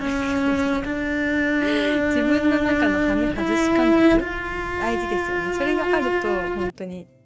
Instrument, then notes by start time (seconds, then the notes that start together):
cello
0.00 C#4
0.84 D4
3.36 E4
4.19 F4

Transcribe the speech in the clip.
なんかその自分の中のハメ外し感覚？大事ですよね。それがあると本当に